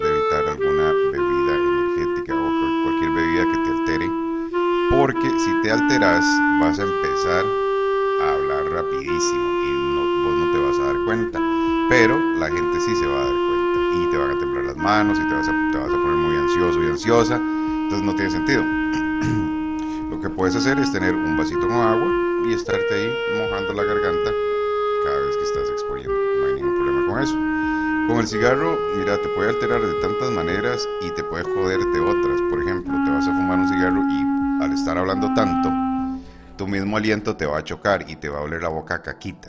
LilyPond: \new Staff \with { instrumentName = "clarinet" } { \time 4/4 \tempo 4 = 53 a'8 g'8 f'4 e'2 | f'8 e'8 d'4 g'2 | f'2 e'4 f'4~ | f'4 dis'4 f'4 dis'4~ |
dis'2 cis'8 dis'8 f'4 | ais'4 gis'2 g'8 f'8 | dis'4 gis'2~ gis'8. fis'16 | f'4 cis'2 c'4 | }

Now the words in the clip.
de evitar alguna bebida energética o cualquier bebida que te altere porque si te alteras, vas a empezar a hablar rapidísimo y vos no te vas a dar cuenta. Pero la gente sí se va a dar cuenta y te van a temblar las manos y te vas a, te vas a poner muy ansioso y ansiosa. Entonces no tiene sentido. Lo que puedes hacer es tener un vasito con agua y estarte ahí mojando la garganta cada vez que estás exponiendo. No hay ningún problema con eso. Con el cigarro, mira, te puede alterar de tantas maneras y te puede joder de otras. Por ejemplo, te vas a fumar un cigarro y al estar hablando tanto, tu mismo aliento te va a chocar y te va a oler la boca caquita.